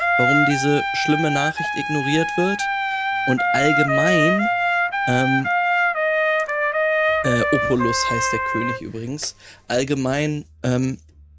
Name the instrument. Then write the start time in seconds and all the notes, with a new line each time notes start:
trumpet
0.00 F5
0.49 G5
1.55 G#5
2.58 G5
3.37 F5
3.87 D#5
4.38 F5
4.91 G5
5.44 F5
5.94 D#5
6.47 D5
6.73 D#5
7.23 D5
7.79 C5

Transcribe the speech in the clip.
warum diese schlimme Nachricht ignoriert wird. Und allgemein, ähm, äh, Opulus heißt der König übrigens, allgemein ähm,